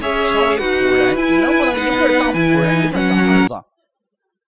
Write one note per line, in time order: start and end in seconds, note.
0.00 0.59 C#4
0.00 0.58 G#4
0.00 0.57 C#5
0.00 0.57 E5
0.57 1.15 D#4
0.57 1.15 F#4
0.57 3.19 B4
0.57 1.15 F#5
1.15 1.73 E4
1.15 1.74 G#5
1.76 2.33 B3
1.76 2.34 D#4
1.76 2.33 F#5
2.33 2.91 E3
2.33 2.62 E4
2.33 2.91 G#5
2.62 2.91 D#4
2.92 3.47 F#3
2.92 3.47 C#4
2.92 3.47 F#5
3.23 3.47 A#4